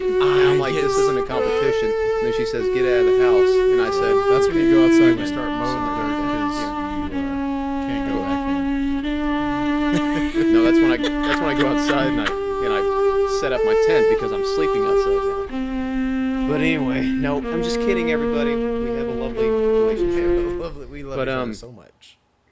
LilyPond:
\new Staff \with { instrumentName = "viola" } { \time 4/4 \tempo 4 = 93 fis'4 g'4 a'2 | fis'2 g'4 e'4 | d'2. cis'4~ | cis'2 d'2 |
e'4 d'2 g'4~ | g'4 a'4 g'2 | c'2. ais4~ | ais2 a4 f4 | }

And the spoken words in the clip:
and I'm like, this isn't a competition. And then she says, get out of the house. And I Yeah, said, that's when you go outside you and you start mowing the Sorry about dirt because Yeah. you uh, can't go go- back in. No, that's when I that's when I go outside and I and I set up my tent because I'm sleeping outside now. But anyway, no, I'm just kidding, everybody. We have a lovely relationship. lovely. We love But, each other um, so much.